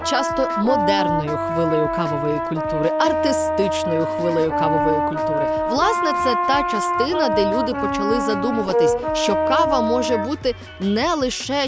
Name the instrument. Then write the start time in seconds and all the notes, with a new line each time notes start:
trombone
0.00 E4
0.65 D4
1.26 E4
2.55 D#4
4.50 D4
5.13 D#4
5.79 F4
7.11 D#4
7.71 C#4
8.69 A#3
9.01 D#4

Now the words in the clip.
часто модерною хвилею кавової культури, артистичною хвилею кавової культури. Власне, це та частина, де люди почали задумуватись, що кава може бути не лише